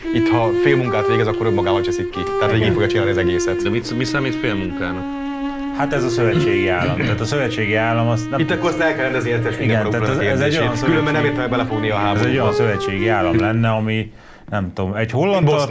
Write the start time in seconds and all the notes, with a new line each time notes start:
0.04 E4
0.41 F4
0.84 G4
1.25 F4
2.13 G4
2.56 F4
3.85 D#4
4.68 C#4
5.94 F4
6.83 D#4
10.61 D4
11.48 C4
11.70 D4
11.96 D#4
12.35 G#4
12.74 G4
12.97 F4
13.19 E4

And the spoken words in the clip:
Itt, ha fél munkát végez, akkor önmagával cseszik ki. Tehát végig fogja csinálni az egészet. De mit, mi számít félmunkának? Hát ez a szövetségi állam. Tehát a szövetségi állam azt nem Itt akkor azt el kell rendezni egyszer Igen, tehát ez- ez egy olyan. Különben nem értem belefogni a Ez egy háborúba. olyan szövetségi állam lenne, ami nem tudom, egy holland Bosznia.